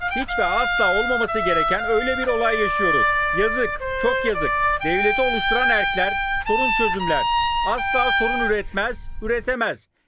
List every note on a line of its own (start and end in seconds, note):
0.00 0.10 F5
0.10 0.23 G5
0.28 1.27 F5
1.27 1.78 E5
1.78 2.27 F5
2.27 3.79 D5
3.80 4.31 C5
4.34 4.80 D5
4.80 6.45 G5
6.45 6.96 A5
6.99 7.75 A#5
7.77 8.53 G5